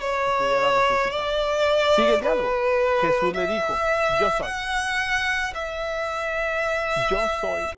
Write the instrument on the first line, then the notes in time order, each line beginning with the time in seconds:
violin
0.00 C#5
1.10 D5
2.22 B4
3.34 E5
4.42 F#5
5.54 E5